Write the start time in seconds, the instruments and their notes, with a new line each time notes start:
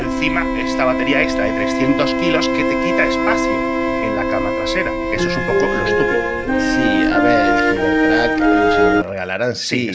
0.00 tuba C4, cello E4, viola C5, clarinet G5
5.16 tuba F3, cello F4, clarinet G#5
5.48 tuba G3
5.84 tuba G#3
6.10 tuba A#3
6.46 tuba C4, cello D#4, clarinet G5
7.09 tuba D4, cello F4, clarinet F5
7.42 viola A#4
7.75 cello D#4, tuba D#4, clarinet G5
8.39 viola G#4, clarinet F5